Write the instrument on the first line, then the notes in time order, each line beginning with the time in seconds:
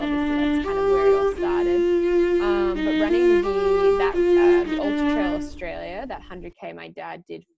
viola
0.00 D4
0.64 G4
1.37 F4
2.75 D#4
3.08 F4
3.43 G4
4.13 F4
4.65 D#4
4.81 D4